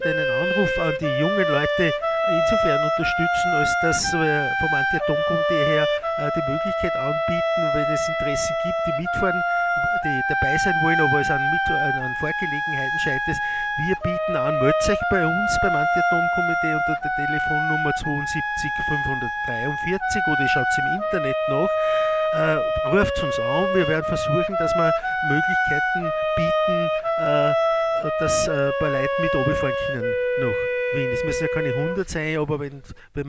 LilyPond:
\new Staff \with { instrumentName = "clarinet" } { \time 4/4 \tempo 4 = 60 c''4 d''4 e''4 f''4 | g''4 d''4 e''2~ | e''4 f''4 g''2 | gis''2 dis''4 f''4~ |
f''4 fis''4 gis''2 | fis''4 dis''2 cis''4 | dis''8 e''8 fis''4 dis''4 e''4 | dis''8 cis''4. b'2 | }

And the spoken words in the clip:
deinen Anruf an die jungen Leute insofern unterstützen, als dass wir vom Anti-Atom-Komitee her äh, die Möglichkeit anbieten, wenn es Interessen gibt, die mitfahren, die dabei sein wollen, aber es an, mit, an Vorgelegenheiten scheitert. Wir bieten an, meldet euch bei uns beim Anti-Atom-Komitee unter der Telefonnummer 72 543 oder schaut es im Internet nach. Äh, ruft uns an. Wir werden versuchen, dass wir Möglichkeiten bieten, äh, dass äh, bei Leuten mit runterfahren können nach Wien. Es müssen ja keine 100 sein, aber wenn, wenn